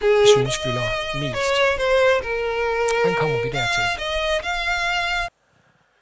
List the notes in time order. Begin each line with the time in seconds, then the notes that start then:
0.01 G#4
0.45 D#5
1.33 C#5
1.77 C5
2.22 A#4
3.53 F5
3.97 D#5
4.42 F5